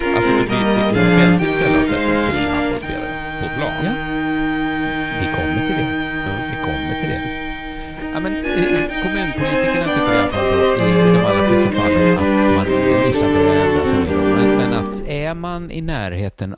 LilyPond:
<<
  \new Staff \with { instrumentName = "violin" } { \time 4/4 \tempo 4 = 128 ais'4 dis''4 f''4 g''4 | f''2 g''2~ | g''1~ | g''1~ |
g''2 gis''4 g''4 | gis''4 g''8 f''8 dis''4 d''4~ | d''4 c''4 b'4 c''4 | a'2 g'2 | }
  \new Staff \with { instrumentName = "violin" } { \time 4/4 f'4 ais'4 gis'4 g'4 | c''4 ais'2.~ | ais'1~ | ais'1~ |
ais'1 | c''4 d''4 c''2 | b'4 c''8 gis'8 g'2~ | g'4 fis'4 d'2 | }
  \new Staff \with { instrumentName = "viola" } { \time 4/4 cis'8 c'8 ais4 d'4 dis'4~ | dis'4 d'4 dis'2~ | dis'1~ | dis'1~ |
dis'2 f'4 dis'4~ | dis'4 d'4 g'4 gis'4 | g'8 f'8 dis'4 d'4 dis'4 | d'4. c'8 ais2 | }
  \new Staff \with { instrumentName = "cello" } { \time 4/4 ais8 gis8 g4 f4 dis4 | gis4 ais4 dis2~ | dis1~ | dis1~ |
dis4 dis'4 d'4 dis'4 | c'4 b4 c'4 f4 | g4 gis8 f8 g4 c4 | d2 g2 | }
>>